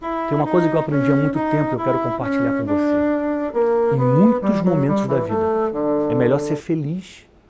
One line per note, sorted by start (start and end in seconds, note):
0.01 0.44 E4
0.44 0.88 D#4
0.90 1.34 C#4
1.34 1.77 D#4
1.77 2.20 E4
2.20 2.65 C#4
2.65 3.53 D4
3.53 3.97 A#3
3.97 4.41 B3
4.41 4.63 G3
4.64 4.86 F#3
4.87 5.07 G3
5.07 5.28 E3
5.28 5.72 A3
5.72 6.60 D3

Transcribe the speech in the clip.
Tem uma coisa que eu aprendi há muito tempo e eu quero compartilhar com você. Em muitos momentos da vida, é melhor ser feliz